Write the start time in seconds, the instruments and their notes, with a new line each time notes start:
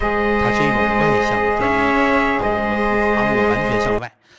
0.00 cello G#3, saxophone G#4, viola C5, trumpet D#5
1.59 cello C#4, viola C#5, trumpet E5
2.40 cello G#3, viola C5, trumpet D#5